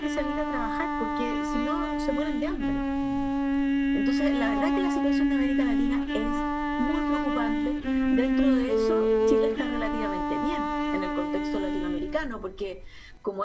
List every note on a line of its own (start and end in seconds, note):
0.00 2.58 D4
2.58 6.06 C#4
6.07 7.81 D4
7.83 8.68 C4
8.68 9.55 A3
9.56 12.17 D4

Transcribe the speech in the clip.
que salir a trabajar porque si no se mueren de hambre. Mm. Entonces la verdad que la situación de América Latina es muy preocupante. Dentro de eso, Chile está relativamente bien en el contexto latinoamericano, porque como